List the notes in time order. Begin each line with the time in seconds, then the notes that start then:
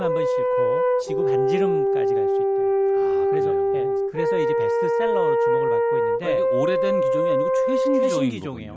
0.00 B4
1.07 G4
4.14 A#4
6.21 C5